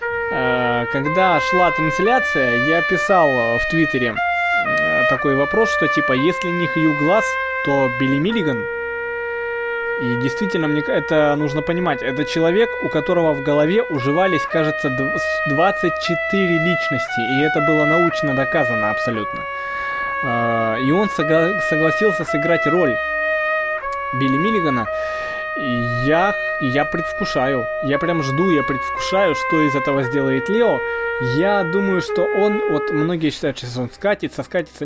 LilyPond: \new Staff \with { instrumentName = "trumpet" } { \time 4/4 \tempo 4 = 58 ais'4 c''4 d''4 dis''4 | f''8 dis''8 d''4 c''2 | ais'2. b'4~ | b'4. cis''8 dis''4. e''8~ |
e''8 fis''8 e''8 dis''4 cis''4.~ | cis''8 dis''4 e''8 dis''4 cis''4 | dis''2. cis''4 | c''4 ais'2 gis'4 | }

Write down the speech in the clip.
Э, когда шла трансляция, я писал в Твиттере такой вопрос, что типа, если не Хью Глаз, то Билли Миллиган. И действительно, мне это нужно понимать. Это человек, у которого в голове уживались, кажется, 24 личности. И это было научно доказано абсолютно. Э, и он согла- согласился сыграть роль Билли Миллигана. Я, я предвкушаю. Я прям жду, я предвкушаю, что из этого сделает Лео. Я думаю, что он, вот многие считают, что он скатится, скатится.